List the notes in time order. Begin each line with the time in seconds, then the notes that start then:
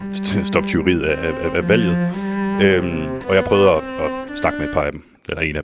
0.00 G3
1.07 C4
1.60 F3
2.13 G3
2.69 C3
3.23 B3
3.75 C4
4.27 D4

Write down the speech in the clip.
stop tyveriet af, af, af valget. Øhm, og jeg prøvede at, at snakke med et par af dem, eller en af